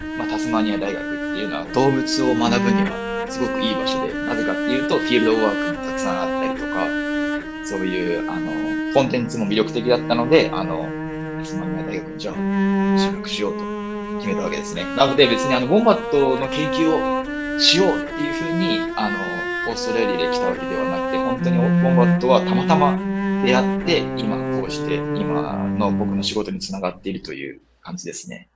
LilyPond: \new Staff \with { instrumentName = "cello" } { \time 4/4 \tempo 4 = 73 dis'4 d'4 dis'4 g8 ais8 | c'4 d'4 dis'8 d'8 c'4 | d'4 dis'2 dis4~ | dis2. g4 |
gis2 cis'8 c'8 ais4 | c'4 d'4 e'4 f'4 | b4 c'4 f4 fis4 | g4 c4 d4 g,4 | }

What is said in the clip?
まあ、タスマニア大学っていうのは動物を学ぶにはすごくいい場所で、なぜかっていうと、フィールドワークもたくさんあったりとか、そういう、あの、コンテンツも魅力的だったので、あの、タスマニア大学にじゃあ進学しようと決めたわけですね。なので別にあの、ボンバットの研究をしようっていうふうに、あの、オーストラリアで来たわけではなくて、本当にボンバットはたまたま出会って、今こうして今の僕の仕事につながっているという感じですね。